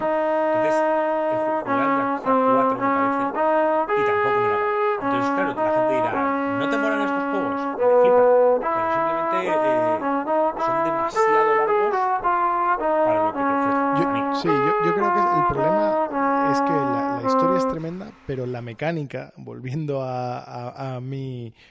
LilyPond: \new Staff \with { instrumentName = "trombone" } { \time 4/4 \tempo 4 = 108 dis'2. cis'4 | c'4 cis'4 dis'4 gis'4~ | gis'4 cis'4 dis'4 cis'4~ | cis'2 b4. e'8~ |
e'4 dis'4 cis'8 dis'8 e'4 | a'4 gis'8 fis'8 f'4 dis'4 | cis'2 gis'4 f'4 | dis'4 cis'2 c'4 | }